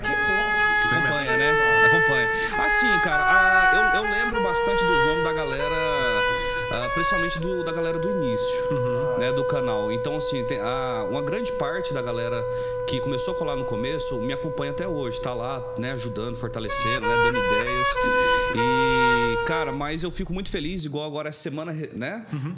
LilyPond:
\new Staff \with { instrumentName = "oboe" } { \time 4/4 \tempo 4 = 97 gis'2 a'2 | gis'4 fis'4. gis'8 ais'4~ | ais'4 b'2 cis''4 | b'1~ |
b'1~ | b'1~ | b'2. cis''8 ais'8 | b'8 cis''8 b'4 ais'2 | }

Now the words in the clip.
que, pô. Acompanha, né? Mano. Acompanha. Assim, cara, a, eu, eu lembro bastante dos nomes da galera, uh, principalmente do, da galera do início, uhum. né, do canal. Então, assim, tem a, uma grande parte da galera que começou a colar no começo me acompanha até hoje, tá lá, né, ajudando, fortalecendo, né, dando ideias. E, cara, mas eu fico muito feliz, igual agora essa semana, né, uhum.